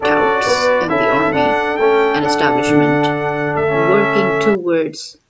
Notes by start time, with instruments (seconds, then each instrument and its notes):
0.00 tuba D4, trombone F#4, horn A4, trumpet D5
0.22 tuba C#4
0.45 tuba B3, horn B4
0.88 tuba C#4, trombone E4, horn A4, trumpet E5
1.32 tuba D4, trombone D4, trumpet F#5
1.76 tuba A3, trombone C#4, trumpet G5
2.21 tuba D4, trombone D4, trumpet F#5
2.67 tuba D3
3.55 tuba A3, trumpet E5
3.67 trombone C#4